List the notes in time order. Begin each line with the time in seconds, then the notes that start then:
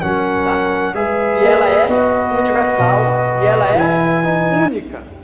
0.00 F#3 C#4 A#4 F#5
0.94 G#3 G#4 B4 E5
1.41 A#3
1.87 B3 F#4 D#5
2.78 B2
3.74 E3 E4 G#5
4.23 D#4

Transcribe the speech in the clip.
tá? E ela é universal e ela é única,